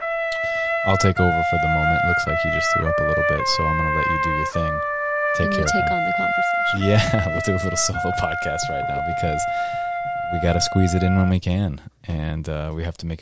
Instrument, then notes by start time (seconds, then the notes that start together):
trumpet
0.00 E5
1.15 F5
2.26 E5
2.84 D5
3.38 C5
4.53 D5
5.65 F5
6.80 E5
7.92 F5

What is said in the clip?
I'll take over for the moment. Looks like you just threw up a little bit, so I'm gonna let you do your thing. Take and care you take on the conversation. Yeah, we'll do a little solo podcast right now because we got to squeeze it in when we can, and uh, we have to make